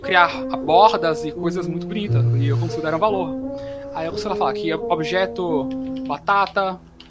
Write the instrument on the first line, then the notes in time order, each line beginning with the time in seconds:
tuba
0.02 C#4
0.32 C4
0.68 A#3
1.35 F3
2.08 A#2
2.68 A#3
3.09 C4
3.42 C#4
4.11 G#3
4.79 A#3
5.47 C4